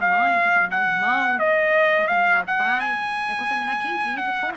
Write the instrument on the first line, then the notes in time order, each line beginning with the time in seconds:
trumpet
0.00 F5
0.70 F#5
1.39 D#5
2.07 F5
2.46 F#5
2.79 G#5
4.17 F#5